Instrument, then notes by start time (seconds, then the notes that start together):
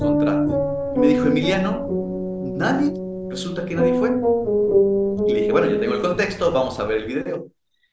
tuba
0.00 D4
0.48 C#4
0.95 B3
1.42 C#4
1.88 F#3
3.76 B3
4.22 A#3
4.45 G#3
4.70 G3
5.17 G#3